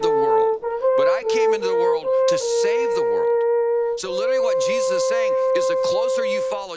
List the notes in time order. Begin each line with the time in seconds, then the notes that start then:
0.00 A4
0.62 A#4
0.80 C5
1.22 A4
1.60 A#4
2.03 C5
2.40 A#4
4.04 C5